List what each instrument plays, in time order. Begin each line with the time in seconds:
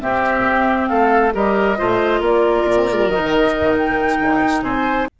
0.00 clarinet C4, bassoon C4, oboe G4, flute E5
0.87 bassoon A3, oboe A4, flute F5
1.32 bassoon G3, clarinet G4, oboe A#4, flute D#5
1.77 bassoon A3, clarinet F4, oboe C5
2.20 bassoon A#3, oboe A#4, flute D5
2.64 bassoon A#2
3.08 bassoon D#3, clarinet D#4, flute D#5
3.78 flute G5
4.20 bassoon D#4
4.62 bassoon C4, oboe C5, flute G#5